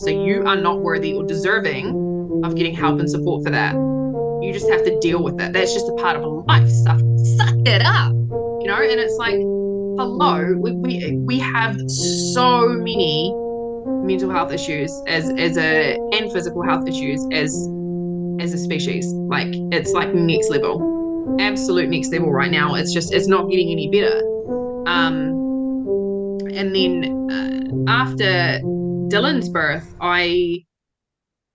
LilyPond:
\new Staff \with { instrumentName = "tuba" } { \time 4/4 \tempo 4 = 65 g2 f8 e8 d4 | c'8 ais8 a8 f8 ais4 ais,4~ | ais,4 ais8 a8 g4 f4 | c4 f4 ais4 c'8 cis'8~ |
cis'8 c'8 ais4 c'4 f4~ | f4. g8 a8 e'8 c'4 | f4 g4 a8 b8 c'4 | g4 c'4 c4 f4 | }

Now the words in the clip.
So you are not worthy or deserving of getting help and support for that. You just have to deal with it. That's just a part of life stuff. Suck it up, you know? And it's like, hello, we we, we have so many mental health issues as as a and physical health issues as as a species. Like it's like next level absolute next level right now. It's just it's not getting any better. Um, and then uh, after Dylan's birth, I